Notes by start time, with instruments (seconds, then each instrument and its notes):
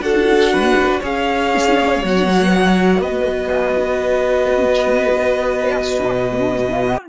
0.00 cello D4, viola F#4, violin A4 F#5
0.52 violin B4
1.00 cello C#4, viola G#4, violin C#5 F5
2.01 cello F#3, viola F#4, violin F#5
2.99 cello B3, violin B4 D#5
6.00 cello B2